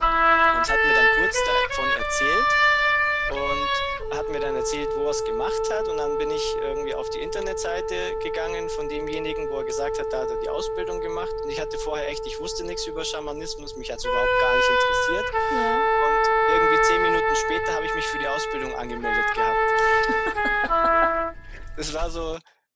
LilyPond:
\new Staff \with { instrumentName = "oboe" } { \time 4/4 \tempo 4 = 90 e'4 a'4 b'8 cis''8 d''4~ | d''4 cis''4 a'2~ | a'1~ | a'1~ |
a'1~ | a'4 b'2 a'4~ | a'1~ | a'8 gis'8 a'4. gis'8 e'4 | }